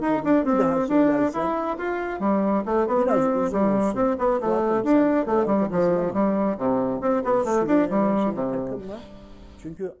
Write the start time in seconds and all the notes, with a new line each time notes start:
0.00 D#4
0.24 D4
0.44 C4
0.87 D4
1.33 E4
1.77 F4
2.19 G3
2.65 A3
2.86 B3
3.07 C4
3.52 G3
3.94 C4
4.18 B3
4.40 A3
4.83 D4
5.26 A3
5.46 G3
5.71 F3
6.13 G3
6.57 C3
7.01 C4
7.23 B3
7.44 A3
7.66 D4
7.90 G3
8.34 C3